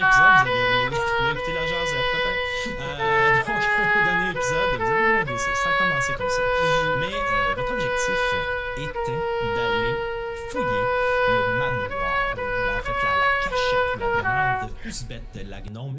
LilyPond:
\new Staff \with { instrumentName = "oboe" } { \time 4/4 \tempo 4 = 131 fis'4 b'4 ais'4 b'4~ | b'2~ b'8 a'4 gis'8~ | gis'4. b'4 a'4 cis''8~ | cis''4. b'2 cis''8~ |
cis''8 b'2. ais'8~ | ais'2. b'4~ | b'2 cis''4 b'4 | cis''4. b'4 ais'8 fis'4 | }